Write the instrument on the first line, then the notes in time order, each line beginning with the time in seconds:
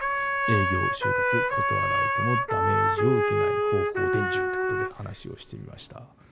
trumpet
0.00 C#5
1.01 B4
1.49 C#5
2.48 A4
2.97 G#4
3.94 F#4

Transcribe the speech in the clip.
営業就活断られてもダメージを受けない方法伝授ってことで話をしてみました。